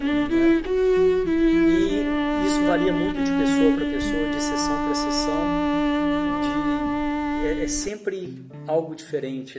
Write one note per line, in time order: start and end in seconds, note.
0.00 0.30 D4
0.30 0.61 E4
0.65 1.26 F#4
1.26 1.89 E4
1.89 3.15 D4
3.15 3.78 C#4
3.78 7.88 D4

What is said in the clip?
Né? E isso varia muito de pessoa para pessoa, de sessão para sessão, de, é, é sempre algo diferente.